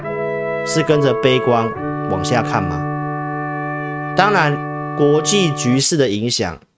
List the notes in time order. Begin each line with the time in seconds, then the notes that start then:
0.00 G#3 E4 B4 E5
0.89 A3 A4 C#5
1.74 D3 F#4 D5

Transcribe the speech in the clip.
是跟着悲观往下看吗？当然，国际局势的影响。